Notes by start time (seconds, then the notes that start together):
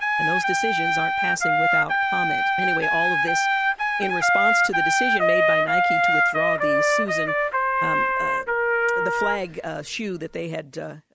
0.00 G#5
0.43 G5
1.40 F5
1.88 G5
2.81 G#5
3.27 G5
3.78 G#5
4.01 G5
4.10 G#5
4.21 F5
4.72 G5
5.19 D#5
5.66 F5
6.33 D#5
6.59 D5
7.07 D#5
7.27 D5
7.52 C5
8.46 A#4